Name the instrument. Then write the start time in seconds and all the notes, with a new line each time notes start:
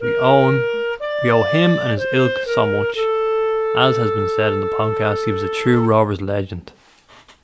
clarinet
0.00 A#4
0.99 D5
1.97 C5
2.46 A#4
2.95 A4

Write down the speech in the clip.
We owe him, we owe him and his ilk so much. As has been said in the podcast, he was a true Rovers legend.